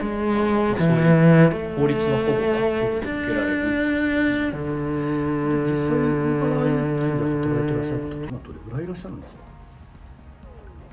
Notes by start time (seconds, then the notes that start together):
0.00 G#3
0.79 E3
1.51 A3
3.04 D4
4.53 D3